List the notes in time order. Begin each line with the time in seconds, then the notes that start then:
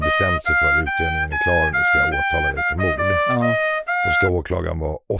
0.00 D#5
0.44 F5
0.85 G5
1.31 G#5
1.73 F5
2.11 G5
2.56 F5
2.78 D#5
2.97 D5
3.41 D#5
3.86 F5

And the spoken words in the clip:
bestämt sig för utredningen är klar och nu ska jag åtala dig för mord. Ja, Då ska åklagaren vara